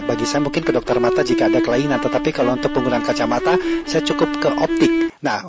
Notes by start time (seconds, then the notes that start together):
0.00 D4
0.62 E4
0.86 F#4
1.27 E4
1.68 D4
2.35 C#4
2.55 D4
3.39 F#4
3.62 E4
3.85 D4
4.67 E4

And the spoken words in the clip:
bagi saya mungkin ke dokter mata jika ada kelainan. Tetapi kalau untuk penggunaan kacamata saya cukup ke optik. Nah,